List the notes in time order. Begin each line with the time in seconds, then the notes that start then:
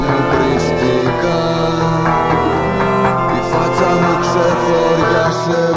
0.00 D4 F4 A4 D5
0.54 C4
1.05 A#3 A#4
2.10 A3 G4 E5
2.64 G3
3.14 A3 F4 C5 F5
4.20 A#3 A#4 D5
4.99 A4